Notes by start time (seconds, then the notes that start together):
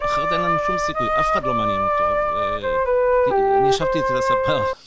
0.00 D5
0.93 D#5
1.42 D5
2.62 C5
2.85 B4
3.29 G4
3.80 C5